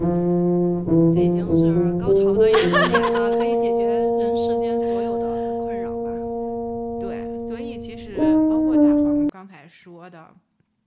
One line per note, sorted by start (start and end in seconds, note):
0.00 0.86 F3
0.87 1.15 E3
1.15 1.44 F3
1.48 1.74 E3
1.74 2.03 F3
2.05 2.35 G3
2.35 2.61 A3
2.61 2.90 F3
2.90 8.14 A#3
8.18 8.72 D#4
8.72 9.29 D4